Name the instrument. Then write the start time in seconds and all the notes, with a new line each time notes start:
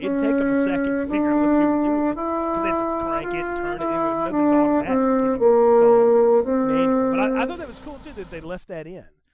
bassoon
0.00 C#4
1.08 D4
2.15 E4
3.22 F4
3.77 E4
4.31 D4
4.86 C4
5.39 A#3
6.43 C4